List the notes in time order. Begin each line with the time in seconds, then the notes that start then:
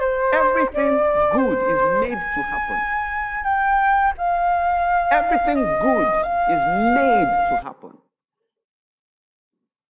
0.00 C5
0.73 D5
1.37 C5
2.09 G#5
3.44 G5
4.17 F5
5.55 D#5
6.23 F5